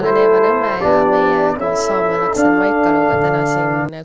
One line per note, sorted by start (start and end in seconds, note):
0.00 0.77 A3
0.00 0.79 E4
0.00 0.77 A4
0.00 0.80 C5
0.77 1.59 D4
0.77 1.54 G4
0.77 1.57 D5
0.84 1.57 B3
1.57 2.34 C#4
1.57 2.36 E4
1.57 3.89 A4
1.57 2.36 E5
2.35 3.12 D4
2.35 3.89 D4
2.35 3.89 F5
3.12 3.89 D3